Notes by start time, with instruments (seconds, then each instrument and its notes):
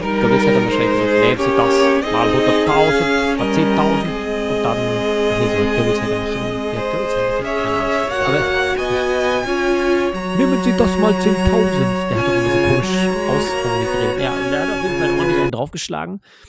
0.00 cello G3, viola D#4, violin A#4
0.66 cello G#3, violin C5
1.02 violin G#4
1.36 cello A#3, viola C#4, violin G4 C#5
2.01 cello C4, viola D#4, violin G#4 D#5
2.67 viola C#4, cello C#4, violin F5
3.37 cello G3, violin A#4 D#5
4.03 cello G#3, viola C4, violin G#4
6.74 viola G#4, violin C5
7.40 cello C#4, violin C#5 E5
8.07 cello A#3, viola F#4, violin F#5
8.76 cello B3, violin D#5 G#5
9.44 cello C#4, viola F4, violin C#5
10.12 cello F#3, viola F#4, violin A#5
12.13 cello C#4, viola F4, violin G#5
12.45 cello C#3
12.82 cello F#3, viola F#4, violin A#5
13.13 cello G#3
13.48 cello A#3
13.83 cello B3
14.17 cello C#4, violin G#5
14.86 cello C#3, viola F4
15.18 violin B4